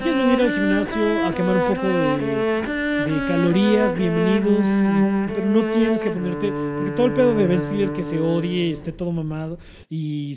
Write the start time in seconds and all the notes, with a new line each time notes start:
0.00 C4
0.41 D4
0.90 E4
1.32 B3
1.75 C4
2.19 A3
2.66 D4
3.08 C#4
3.50 B3
3.98 A3
4.42 G3
5.28 A3
6.16 D3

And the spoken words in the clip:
quieres venir al gimnasio a quemar un poco de, de calorías, bienvenidos, y, pero no tienes que ponerte, porque todo el pedo de Ben Stiller que se odie, esté todo mamado y